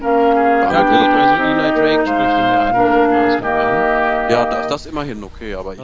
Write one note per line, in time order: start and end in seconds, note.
0.00 0.67 A#3
0.00 0.68 C#4
0.00 0.34 A#4
0.00 0.69 F5
0.35 0.68 G#4
0.67 1.35 B3
0.67 1.35 D4
0.67 2.04 G4
0.67 1.37 G5
1.35 1.69 C4
1.35 2.72 D#4
1.35 2.04 D#5
1.73 2.05 A#3
2.04 2.73 G#3
2.04 2.73 C5
2.04 3.40 F5
2.73 3.39 A#3
2.73 3.42 D4
2.73 3.07 A#4
3.10 3.42 G#4
3.39 4.76 D#3
3.39 4.79 A#3
3.39 4.78 G4
3.39 4.76 D#5